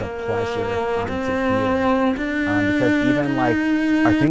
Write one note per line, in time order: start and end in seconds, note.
0.00 1.07 A#3
1.08 2.15 C4
2.17 3.24 D4
3.24 4.28 D#4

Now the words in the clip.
a pleasure um, to hear. Um, because even like I think